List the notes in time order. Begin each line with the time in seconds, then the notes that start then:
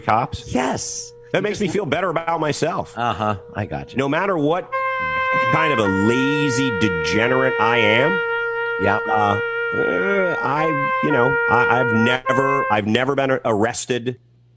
0.00 A#4
4.71 C5
5.84 A#4
10.56 C5
11.09 A#4
12.25 C5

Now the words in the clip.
cops? Yes. That makes me feel better about myself. Uh huh. I got you. No matter what kind of a lazy degenerate I am. Yeah. Uh, uh, I, you know, I, have never, I've never been arrested